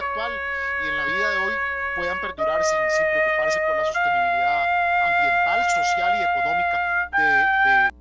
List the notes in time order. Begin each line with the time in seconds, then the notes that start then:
0.00 C#5
2.38 D#5
3.93 F5
7.12 G5